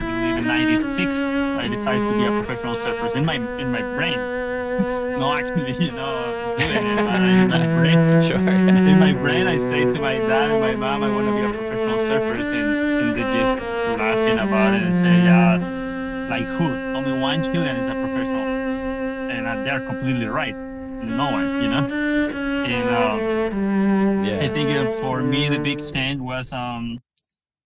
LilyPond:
\new Staff \with { instrumentName = "cello" } { \time 4/4 \tempo 4 = 74 e'8 dis'8 cis'4 gis4 ais4 | b2.~ b16 ais8.~ | ais16 gis8 fis8 e4 fis4 b,8.~ | b,16 a4 gis4 a4 d'8.~ |
d'16 c'8 ais8 a8 g8 f4 c'8.~ | c'1~ | c'2 cis'4 d'8 cis'8 | b8 a8 g4 a4 d4 | }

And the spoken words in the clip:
believe in '96, I decided to be a professional surfer in my in my brain. no, actually, you know, doing it, but in my brain, sure, yeah. in my brain, I say to my dad and my mom, I want to be a professional surfer, and and they just laughing about it and say, yeah, like who? Me one Chilean is a professional, and uh, they're completely right. No one, you know, and um, yeah, I think uh, for me the big change was um